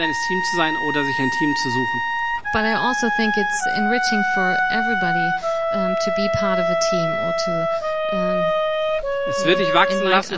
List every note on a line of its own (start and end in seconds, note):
0.00 2.40 A#5
2.44 3.60 G#5
3.60 5.40 F#5
5.41 7.81 E5
7.81 9.01 D#5
9.02 10.22 C#5